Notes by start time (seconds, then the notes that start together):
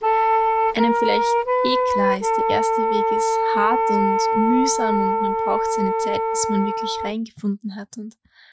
0.01 A4
0.76 A#4
1.44 B4
2.20 A4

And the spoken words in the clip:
einem vielleicht eh klar ist, der erste Weg ist hart und mühsam und man braucht seine Zeit, bis man wirklich reingefunden hat und